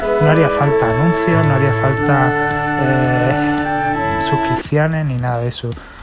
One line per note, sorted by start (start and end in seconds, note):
0.00 0.66 G#3
0.00 0.32 B3
0.00 0.62 B4
0.00 0.33 E5
0.32 1.97 E4
0.32 0.65 D5
0.62 1.31 A3
0.62 4.57 A4
0.62 1.97 C#5
1.31 1.97 A2
1.97 3.30 D3
1.97 3.92 D4
1.97 3.63 F#5
3.30 3.95 D4
3.63 3.93 G5
3.92 4.61 C#4
3.92 4.58 E4
3.92 4.59 A5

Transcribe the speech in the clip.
no haría falta anuncios, no haría falta eh, suscripciones ni nada de eso.